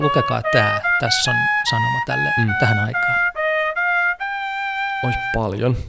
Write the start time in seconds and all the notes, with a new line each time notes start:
0.00 C#5
0.43 D#5
0.82 F5
1.05 F#5
1.24 G#5
1.65 A#5
2.09 G#5
2.47 F#5
2.92 F5
3.35 D#5
3.75 F5
4.19 G5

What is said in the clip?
lukekaa tämä, tässä on sanoma tälle, mm. tähän aikaan? Olisi paljon.